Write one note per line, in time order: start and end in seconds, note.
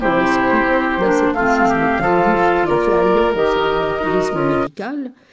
0.00 0.67 C3
0.00 1.01 E4
0.00 1.33 G4
0.00 1.33 C5
0.67 0.99 C4
0.99 1.32 A#3
0.99 1.36 D4
1.32 1.99 A3
1.32 2.02 C4
1.32 1.68 F4
1.32 2.65 F5
1.69 2.02 G4
1.99 2.66 F3
1.99 3.35 F4
1.99 2.67 A4
2.65 3.34 A#3
2.65 4.67 A#4
2.65 3.32 D5
3.34 3.99 D#3
3.34 4.01 G4
3.34 4.67 D#5
3.99 4.32 D#4
3.99 4.32 F#4
4.32 4.67 C#4
4.32 4.66 F4